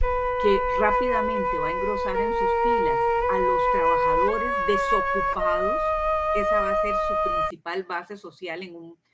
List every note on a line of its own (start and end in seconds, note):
0.01 2.14 B4
2.14 3.21 A#4
3.21 4.28 B4
4.28 5.35 C#5
5.37 7.50 D#5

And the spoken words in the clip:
que rápidamente va a engrosar en sus filas a los trabajadores desocupados esa va a ser su principal base social en un